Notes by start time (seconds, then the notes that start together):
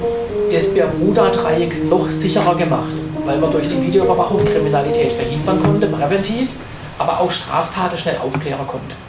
0.00 A#3
0.29 G#3
0.57 G3
0.88 D#3
1.15 A#3
1.71 D#3
3.14 D#4
3.44 D4
3.71 C4
4.00 A#3
4.28 G#3
4.85 A#3
5.44 D#3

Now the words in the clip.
das Bermuda-Dreieck noch sicherer gemacht, weil man durch die Videoüberwachung Kriminalität verhindern konnte, präventiv, aber auch Straftaten schnell aufklären konnte.